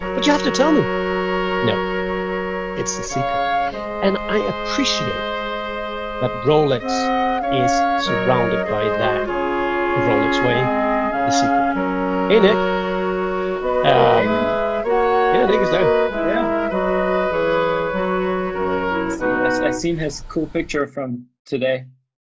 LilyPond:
<<
  \new Staff \with { instrumentName = "flute" } { \time 4/4 \tempo 4 = 97 cis''1~ | cis''4 f''4 dis''2~ | dis''2. fis''4 | f''4 dis''2 cis''4~ |
cis''4 dis''4 f''4 cis''4~ | cis''2 dis''4 e''4 | fis''4 dis''4 e''4 dis''4 | cis''2. b'4 | }
  \new Staff \with { instrumentName = "oboe" } { \time 4/4 ais'1~ | ais'4 cis''4 c''2~ | c''2. dis''4 | cis''2 c''4 gis'4~ |
gis'2. ais'4~ | ais'2 b'2 | cis''4 b'4. ais'8 b'4~ | b'2 ais'4 fis'4 | }
  \new Staff \with { instrumentName = "clarinet" } { \time 4/4 fis'1~ | fis'4 gis'2.~ | gis'1~ | gis'4 ais'4 gis'8 fis'8 f'4~ |
f'4 c'4 cis'2 | fis'2. gis'4 | fis'2 e'4 fis'4 | gis'4 fis'4. e'8 dis'4 | }
  \new Staff \with { instrumentName = "bassoon" } { \time 4/4 fis1~ | fis4 cis4 gis2~ | gis2. c'4 | cis'4 fis4 gis4 cis4 |
cis'4 gis4 cis4 fis4~ | fis2 b8 ais8 gis4 | ais4 b8 ais8 gis4 fis4 | e4 fis4 fis,4 b,4 | }
>>